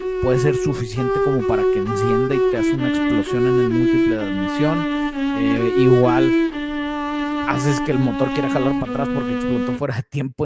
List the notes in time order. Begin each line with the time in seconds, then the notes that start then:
0.00 F#4
0.96 G4
1.39 F#4
1.86 G4
2.30 F#4
2.57 E4
2.78 D4
3.26 F#4
3.70 E4
4.20 D4
5.12 C#4
5.57 F#4
6.04 E4
6.53 D4
7.89 C#4
8.86 B3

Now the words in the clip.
puede ser suficiente como para que encienda y te hace una explosión en el múltiple de admisión. Eh, igual haces que el motor quiera jalar para atrás porque explotó fuera de tiempo.